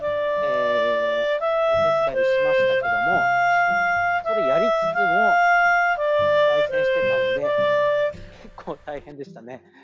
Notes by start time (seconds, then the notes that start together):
0.00 D5
1.40 E5
2.12 C5
2.81 F5
4.23 E5
4.93 F5
5.97 D5
6.68 C5
7.41 D5